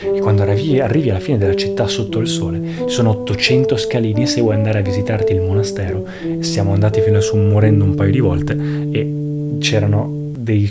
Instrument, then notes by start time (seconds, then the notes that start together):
tuba
0.02 G3
0.67 F#3
1.40 G3
2.08 E3
2.77 B3
3.45 A3
4.14 D4
4.50 C#4
4.84 B3
5.17 A3
5.51 G3
5.87 F#3
6.20 E3
6.90 A3
7.60 D3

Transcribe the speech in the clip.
e quando arrivi, arrivi alla fine della città sotto il sole ci sono 800 scalini se vuoi andare a visitarti il monastero, siamo andati fino su morendo un paio di volte e c'erano dei